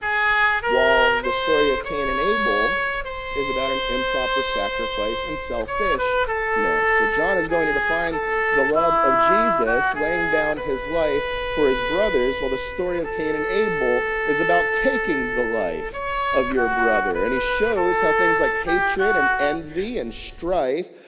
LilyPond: \new Staff \with { instrumentName = "oboe" } { \time 4/4 \tempo 4 = 98 gis'4 ais'4 c''4 cis''4~ | cis''4 c''2.~ | c''4~ c''16 cis''8 b'8 a'4.~ a'16~ | a'16 gis'4 a'4 e'4. fis'16~ |
fis'16 gis'4 b'2~ b'8.~ | b'4~ b'16 a'2~ a'8.~ | a'2 cis''4 fis'4 | b'4 a'4. g'8 fis'4 | }